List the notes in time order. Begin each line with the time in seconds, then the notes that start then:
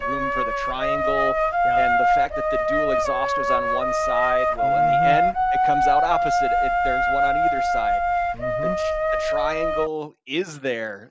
0.00 C#5
0.77 D#5
1.51 F5
2.30 D#5
3.04 C#5
3.79 D#5
4.56 F5
5.33 F#5
6.07 F5
8.38 D#5